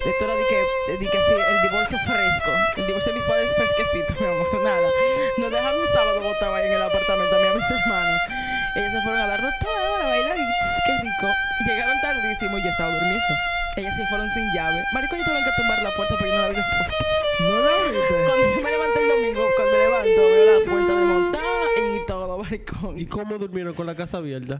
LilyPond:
\new Staff \with { instrumentName = "violin" } { \time 4/4 \tempo 4 = 87 c''4. d''8 e''8 f''16 g''16 f''8 e''8 | d''2 c''2 | d''4 dis''4 d''4 f''4 | g''2 dis''4 f''4 |
g''2 f''2 | g''2 f''4 dis''4 | f''8 dis''8 d''4 c''4 ais'4 | c''4 a'4 f'4 ais'4 | }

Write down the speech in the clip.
Esto era de que, de que así, el divorcio fresco. El divorcio de mis padres fresquecito, mi amor. Nada. Nos dejan un sábado botado ahí en el apartamento a mí y a mis hermanos. Ellas se fueron a darnos toda hora a bailar y tss, qué rico. Llegaron tardísimo y yo estaba durmiendo. Ellas se fueron sin llave. Marico, yo tuvieron que tumbar la puerta, pero yo no le abrí la puerta. ¿No le abriste? Cuando yo me levanté el domingo, cuando me levanto, veo la puerta de montada y todo, maricón. ¿Y cómo durmieron con la casa abierta?